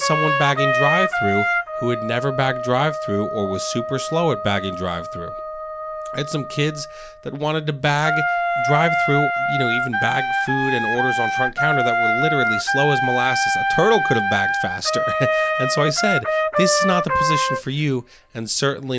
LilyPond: \new Staff \with { instrumentName = "trumpet" } { \time 4/4 \tempo 4 = 109 cis''4 dis''4 f''4 dis''4~ | dis''1~ | dis''1~ | dis''2~ dis''8 f''4.~ |
f''2 g''4 gis''4 | g''4 f''2 g''4~ | g''2. dis''4~ | dis''4 f''8 dis''8 d''4 c''4 | }